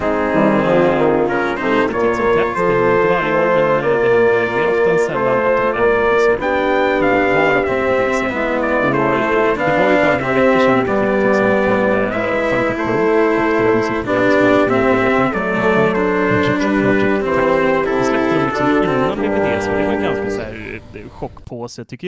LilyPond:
<<
  \new Staff \with { instrumentName = "trumpet" } { \time 4/4 \tempo 4 = 94 gis'2 ais'8 c''8 cis''4 | c''2 d''2 | c''4 d''4 g''4 f''4 | e''4. d''8 c''4 f''4 |
e''4 d''2 e''4 | c''2 d''4 e''4 | d''4 c''4 b'4 c''4 | a'2 g'2 | }
  \new Staff \with { instrumentName = "horn" } { \time 4/4 dis'4 f'4. a'8 ais'4 | a'4 c''4 ais'2 | c''4 ais'4 g'2~ | g'4 e'2 d'4 |
g'2. b'4 | a'2 g'2 | a'2 g'2~ | g'4 fis'4 d'2 | }
  \new Staff \with { instrumentName = "cello" } { \time 4/4 c'2 cis'8 dis'8 f'4~ | f'1~ | f'2 d'2 | c'4 b4 a4 d'4 |
c'4 b2 e'4~ | e'2 d'4 c'4 | a4 d'2 c'4 | e'4 d'8 c'8 ais2 | }
  \new Staff \with { instrumentName = "bassoon" } { \time 4/4 gis8 g8 f8 dis8 cis8 c8 ais,4 | f4 a4 ais2 | a4 ais4 b2 | c'4 gis4 a4 b4 |
c'4 g2 gis4 | a2 b4 c'4 | fis2 g4 e4 | c4 d4 g,2 | }
>>